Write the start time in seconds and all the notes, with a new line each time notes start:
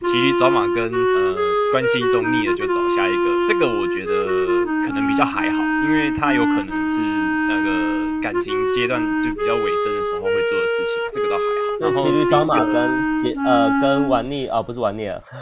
0.01 F4
0.89 F#4
1.33 G#4
1.79 A#4
1.99 F#4
2.22 D#4
2.44 F4
2.58 F#4
2.67 F4
4.03 G#4
4.25 F#4
4.46 F4
4.65 D#4
4.87 C#4
5.33 D#4
6.20 D4
6.67 D#4
8.31 F4
8.45 F#4
8.89 D#4
9.35 G#4
10.21 A#4
11.12 G#4
11.79 F#4
12.01 F4
12.47 D#4
13.32 C#4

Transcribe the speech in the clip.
骑驴找马跟呃关系中腻了就找下一个，这个我觉得可能比较还好，因为他有可能是那个感情阶段就比较尾声的时候会做的事情，这个倒还好。然后，骑驴找马跟结呃跟玩腻哦不是玩腻了，